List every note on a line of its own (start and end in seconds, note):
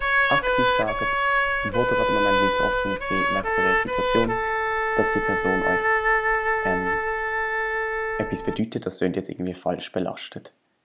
0.00 0.42 C#5
0.42 0.85 B4
0.86 1.72 C#5
1.72 3.00 B4
3.00 3.43 C#5
3.43 3.86 A4
3.86 4.27 B4
4.27 8.56 A4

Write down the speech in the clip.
aktiv sagt, wo ihr gerade im Moment nicht so oft könnt sehen wegen der Situation, dass die Person euch ähm, etwas bedeutet, das könnt jetzt irgendwie falsch belastet.